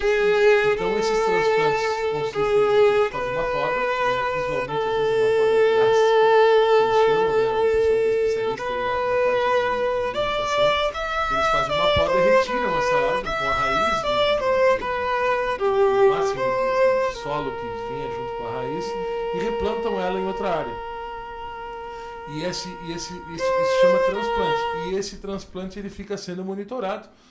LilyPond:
\new Staff \with { instrumentName = "violin" } { \time 4/4 \tempo 4 = 77 gis'4 a'2 gis'4 | b'2 a'2~ | a'2. b'4~ | b'4 d''4 e''4 d''8 c''8 |
b'4 e''4 d''8 c''8 b'4 | g'4 c''4 ais'2~ | ais'1~ | ais'2 c''4 ais'4 | }